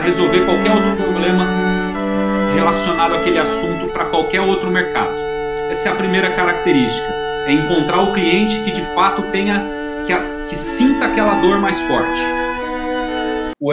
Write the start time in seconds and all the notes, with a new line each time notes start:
0.00 A3 C#4 A4 E5
0.48 G3
0.97 F#3 D4 F#5
1.93 G3 B4 E5
2.91 A3 C#4 A4
3.86 D3 D4 F#5
8.72 D4
10.63 C#4 E4 A5
11.61 B3 B4 G#5
12.61 D#4 F#5
13.06 A4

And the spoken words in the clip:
resolver qualquer outro problema relacionado àquele assunto para qualquer outro mercado. Essa é a primeira característica. É encontrar o cliente que de fato tenha, que, a, que sinta aquela dor mais forte. O